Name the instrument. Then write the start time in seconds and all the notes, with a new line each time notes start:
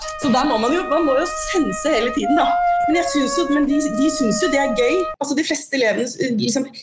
flute
0.01 D#5
2.21 F5
2.92 C#5
3.69 D#5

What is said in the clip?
så der må man jo, man må jo sense hele tiden, da. Men, jeg synes jo, men de, de syns jo det er gøy. Altså De fleste elevene liksom